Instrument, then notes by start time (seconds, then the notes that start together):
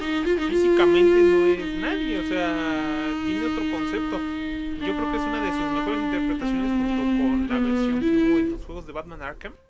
viola
0.00 D#4
0.25 F4
0.37 D#4
0.50 F4
1.58 D#4
4.80 D4
6.39 C4
7.49 B3
8.01 E4